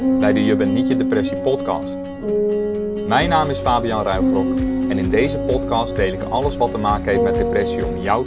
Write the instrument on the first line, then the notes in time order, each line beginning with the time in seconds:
tuba
0.00 C4
1.22 C#4
2.21 G#3
3.20 C#4
4.18 C4
5.15 C#4
7.12 A#3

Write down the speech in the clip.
bij de Je bent niet je depressie podcast. Mijn naam is Fabian Ruigrok en in deze podcast deel ik alles wat te maken heeft met depressie om jou